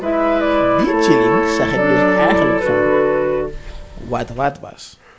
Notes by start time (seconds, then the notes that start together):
0.00 G#3 E4 B4 E5
0.40 D5
0.86 A3 A4 C#5
1.74 F#3 D4 D5
2.16 E4
2.59 D3 F#4 B4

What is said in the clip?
die chilling zag ik dus eigenlijk van wat wat was.